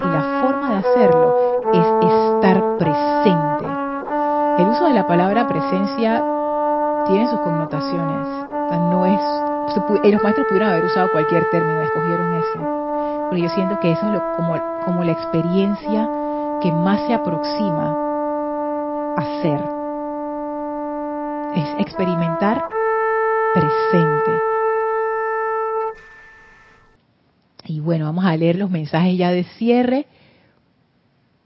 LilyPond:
\new Staff \with { instrumentName = "trombone" } { \time 4/4 \tempo 4 = 74 cis'4 b4 a4. d'8~ | d'8 cis'8 d'4. cis'4 d'8~ | d'4. cis'4 d'4.~ | d'8 a'2. d'8~ |
d'8 e'2. d'8~ | d'1~ | d'2. e'4 | a'1 | }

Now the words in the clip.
Y la forma de hacerlo es estar presente. El uso de la palabra presencia tiene sus connotaciones. No es, los maestros pudieron haber usado cualquier término, escogieron ese pero yo siento que eso es lo, como, como la experiencia que más se aproxima a ser. Es experimentar presente. Y bueno, vamos a leer los mensajes ya de cierre.